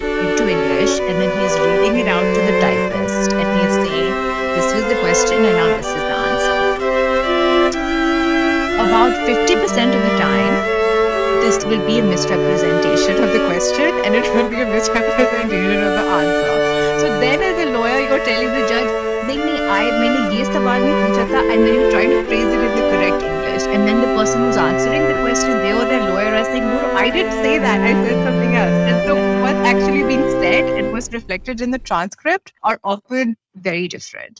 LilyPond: <<
  \new Staff \with { instrumentName = "violin" } { \time 4/4 \tempo 4 = 62 d''1 | e''4 f''4 g''4 e''4 | g''4 f''4 e''2 | d''2. e''4 |
fis''2 e''2 | f''4 d''4 c''4 d''4 | e''1~ | e''4 d''2 c''4 | }
  \new Staff \with { instrumentName = "violin" } { \time 4/4 a'4 b'4 c''4 b'4 | c''2 d''4 c''8 d''8 | e''4. d''4. cis''4 | a'2 b'4 cis''4 |
d''2 cis''2 | d''4 b'4 a'4 g'4~ | g'1 | a'2 g'2 | }
  \new Staff \with { instrumentName = "viola" } { \time 4/4 fis'4. g'8 a'4 g'4~ | g'4 a'4 g'4. f'8 | e'4 f'8 a'8 ais'4 a'8 g'8 | fis'2~ fis'8 gis'8 a'4~ |
a'1~ | a'4 g'4 e'8 f'8 e'8 d'8 | c'1~ | c'2 b4 e'4 | }
  \new Staff \with { instrumentName = "cello" } { \time 4/4 d'8 cis'8 b4 fis4 g4 | c'4 b8 a8 b4 c'4 | cis'4 d'4 g4 a4 | d4 d'8 cis'8 b4 a4 |
d'4 d4 a2 | d'4 g4 a4 b4 | c'4 c4 c'4. b8 | a8 g8 f4 g4 c4 | }
>>